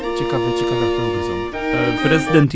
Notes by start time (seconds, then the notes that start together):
0.00 A#3 F4 D5 A#5
1.51 D#4 A#4 G5
1.74 D4
1.97 C4 D#5
2.26 A#3 D5